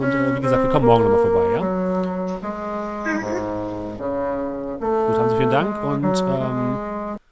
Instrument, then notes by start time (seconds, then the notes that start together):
bassoon
0.00 C#4
0.42 C4
0.81 A#3
1.59 F#3
2.41 G#3
3.20 G#2
3.98 C#3
4.80 A3
5.59 G#3
6.02 F#3
6.38 G#3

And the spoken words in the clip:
und äh, wie gesagt, wir kommen morgen nochmal vorbei, ja? Gut, haben Sie vielen Dank und ähm,